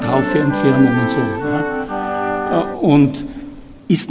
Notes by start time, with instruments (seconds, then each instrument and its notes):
0.00 bassoon F#3, clarinet D4, oboe A4, flute D5
0.27 flute C5
0.48 bassoon G3, oboe G4, flute B4
0.92 bassoon C3, clarinet E4, flute A4
1.39 bassoon D3, clarinet D4, oboe F#4
1.65 clarinet C4
1.86 bassoon G2, clarinet B3, oboe D4, flute G4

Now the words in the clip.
Taufe und Firmung und so. Ja. Äh, und ist